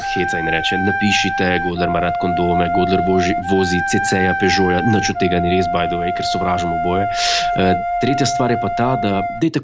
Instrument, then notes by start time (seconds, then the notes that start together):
flute
0.00 G5
1.75 F5
3.42 G5
5.14 F5